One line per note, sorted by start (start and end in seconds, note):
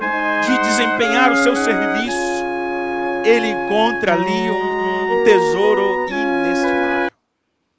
0.00 1.00 G#3
0.00 1.03 D#4
0.00 1.02 C5
0.00 0.47 G#5
0.47 0.98 F#5
1.00 2.01 C#4
1.00 1.54 C#4
1.00 2.04 G#4
1.00 1.50 F5
1.54 2.04 D#4
1.54 2.05 F#5
2.03 4.06 C#3
2.03 4.06 F4
2.03 6.61 C#5
2.03 4.08 G#5
4.06 4.57 F#3
4.06 6.10 F#4
4.06 6.10 A#5
4.57 5.07 G#3
5.07 5.58 A#3
5.59 6.08 B3
6.08 7.09 C#4
6.08 7.09 F4
6.08 7.09 G#5
6.61 7.09 B4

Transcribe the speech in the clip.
de desempenhar o seu serviço, ele encontra ali um, um tesouro inestimável.